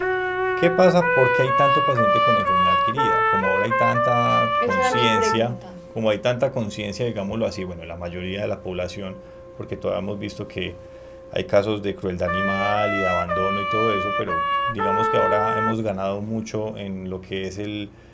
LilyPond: \new Staff \with { instrumentName = "trumpet" } { \time 4/4 \tempo 4 = 122 fis'2 b'4 cis''4 | d''4 cis''4 a'4 b'8 c''8 | d''4. c''8 a'4 c''4~ | c''1~ |
c''1~ | c''1~ | c''4 d''4 e''4 d''4~ | d''4 cis''4 a'2 | }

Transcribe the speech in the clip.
¿Qué pasa? ¿Por qué hay tanto paciente con enfermedad adquirida? Como ahora hay tanta conciencia, como hay tanta conciencia, digámoslo así, bueno, la mayoría de la población, porque todavía hemos visto que hay casos de crueldad animal y de abandono y todo eso, pero digamos que ahora hemos ganado mucho en lo que es el,